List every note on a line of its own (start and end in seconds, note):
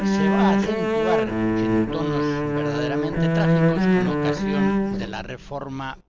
0.00 0.62 G3
0.65 1.27 A3
1.29 1.87 A2
1.87 3.11 D3
3.15 3.75 E3
3.75 4.06 F#3
4.06 4.37 D3
4.38 5.00 G3